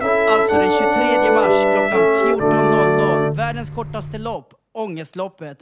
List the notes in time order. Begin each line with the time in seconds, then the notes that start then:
0.00 C#4 E4 A4 E5
0.48 D4 F#5
0.73 C#4
0.95 B3 B4
1.23 A3
1.42 G3 E5
1.90 A3 C#4 A4
2.18 G4
2.39 D3 A3 F#4 D5